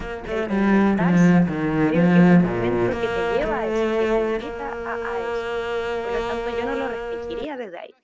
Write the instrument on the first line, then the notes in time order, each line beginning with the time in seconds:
cello
0.00 A#3
0.27 A3
0.49 G3
0.99 F3
1.48 D#3
1.94 F3
2.43 A#2
2.92 A#3
3.44 A3
4.39 A#3